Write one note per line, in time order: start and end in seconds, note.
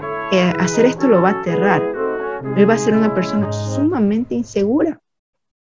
0.00 0.48 A3
0.00 0.72 E4
0.00 0.49 A4
0.00 0.46 C#5
0.46 0.97 E3
0.46 0.97 G#4
0.46 0.95 B4
0.72 0.96 D#4
0.97 1.47 F#3
0.97 1.46 C#4
0.97 1.47 F#4
0.97 1.46 A4
1.46 1.94 G#3
1.46 1.94 B3
1.46 1.97 E4
1.46 1.93 G#4
1.93 2.40 A3
1.93 2.18 C4
1.93 2.18 D#4
1.93 2.41 F#4
2.18 2.42 C#4
2.18 2.43 C#4
2.40 2.88 C3
2.40 3.89 G#3
2.40 2.90 D#4
2.40 2.92 G#4
2.90 3.37 C#3
2.90 3.63 C#4
2.90 3.41 E4
3.37 3.86 G#2
3.37 3.90 D#4
3.63 3.87 C4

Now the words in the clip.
Eh, hacer esto lo va a aterrar. Él va a ser una persona sumamente insegura.